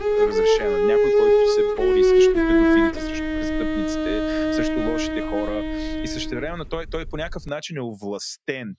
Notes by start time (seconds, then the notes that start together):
0.00 G#4
0.31 A4
0.58 G#4
1.78 F#4
2.34 E4
2.94 D#4